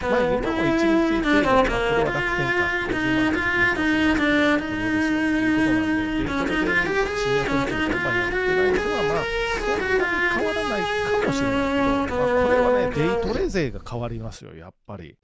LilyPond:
\new Staff \with { instrumentName = "cello" } { \time 4/4 \tempo 4 = 144 b4 e'2 d'8 c'8 | ais4 f'2 dis'4 | f'4 dis'4 d'4 dis'4~ | dis'2. cis'8 dis'8 |
f'8 g'8 gis'4 cis'8 dis'8 f'4 | fis'4 gis'4 ais'4 gis'8 fis'8 | f'4 gis'2 cis'4~ | cis'4 b2 ais4 | }